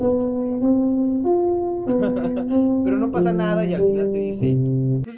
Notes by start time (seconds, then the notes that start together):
0.00 B3
0.61 C4
1.24 F4
1.86 B3
2.49 C4
3.14 F3
3.76 G3
4.40 C3